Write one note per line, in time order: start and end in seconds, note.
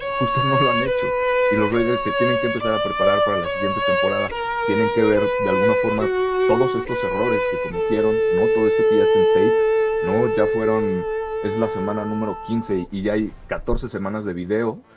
0.00 0.85 C#5
0.85 1.71 B4
1.74 2.59 C#5
2.59 3.44 D5
3.44 4.29 C#5
4.29 5.14 A#4
5.14 6.00 B4
6.00 6.85 F#4
6.87 7.71 B4
7.71 12.85 A4